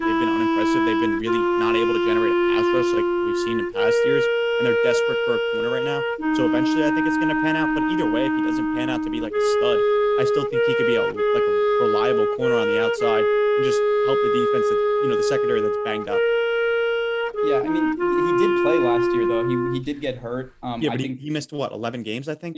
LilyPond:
\new Staff \with { instrumentName = "clarinet" } { \time 4/4 \tempo 4 = 97 e'2 f'2~ | f'2 ais'2~ | ais'2 dis'2~ | dis'2. gis'4~ |
gis'4 ais'4 gis'2 | ais'4 gis'2.~ | gis'2 ais'2 | gis'8 dis'8 f'2. | }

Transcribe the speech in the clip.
They've been unimpressive. They've been really not able to generate a pass rush like we've seen in past years, and they're desperate for a corner right now. So eventually, I think it's going to pan out. But either way, if he doesn't pan out to be like a stud, I still think he could be a like a reliable corner on the outside and just help the defense that you know the secondary that's banged up. Yeah, I mean, he did play last year though. He he did get hurt. Um, yeah, but I think, he, he missed what eleven games, I think.